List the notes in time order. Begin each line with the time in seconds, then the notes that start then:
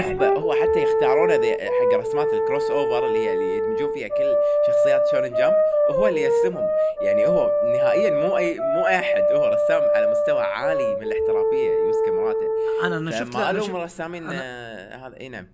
0.01 F#4
0.17 G4
0.40 A4
1.64 B4
2.01 A4
4.09 D5
5.32 D#5
5.71 D5
5.92 C5
6.11 A#4
6.52 D#5
6.96 D5
8.58 E5
8.99 D5
10.59 C#5
11.02 A4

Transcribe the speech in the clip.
النخبه هو حتى يختارونه ذي حق رسمات ال crossover اللي هي اللي يدمجون فيها كل شخصيات شونن جامب وهو اللي يرسمهم. يعني هو نهائيا مو أي مو أي أحد هو رسام على مستوى عالي من الاحترافية يوسكي موراتا أنا أنا شفت ما الوم الرسامين آه، هذا إي نعم.